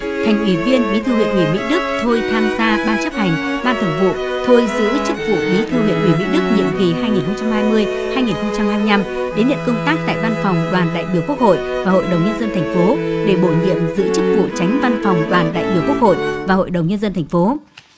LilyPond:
<<
  \new Staff \with { instrumentName = "violin" } { \time 4/4 \tempo 4 = 116 cis''2 dis''4 e''4 | fis''4 gis''4 fis''4 e''4 | dis''4 e''4 fis''4 e''4~ | e''4 dis''2.~ |
dis''2 e''2~ | e''2 dis''4 e''4 | cis''4 b'2 a'4 | b'4 cis''8 d''8 e''4 fis''4 | }
  \new Staff \with { instrumentName = "violin" } { \time 4/4 gis'4 cis''4 c''4 cis''4 | b'2 cis''2 | b'2 a'4 gis'4 | fis'2 b'2~ |
b'1~ | b'1~ | b'8 a'4. gis'4 fis'4 | e'2 a'8 g'8 fis'4 | }
  \new Staff \with { instrumentName = "viola" } { \time 4/4 e'2 gis'2 | fis'4 e'4 cis'4 fis'4~ | fis'4 b8 cis'8 dis'2 | cis'4 b4 fis'2 |
gis'4 a'8 fis'8 gis'2~ | gis'2 fis'4 e'4~ | e'2. cis'4 | b4 a8 b8 cis'4 a4 | }
  \new Staff \with { instrumentName = "cello" } { \time 4/4 cis'4 a4 gis4 cis'4 | dis'4 e'4 ais2 | b4 gis4 dis4 e4 | fis4 b,4 b4 a4 |
gis4 b4 e2~ | e2 b4 gis4 | a4 e2 fis4 | gis4 a4 a,4 d4 | }
>>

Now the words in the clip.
thành ủy viên Bí thư huyện ủy Mỹ Đức thôi tham gia ban chấp hành, ban thường vụ, thôi giữ chức vụ Bí thư huyện ủy Mỹ Đức nhiệm kỳ 2020-2025 đến nhận công tác tại văn phòng đoàn đại biểu Quốc hội và Hội đồng nhân dân thành phố để bổ nhiệm giữ chức vụ tránh văn phòng đoàn đại biểu Quốc hội và Hội đồng nhân dân thành phố.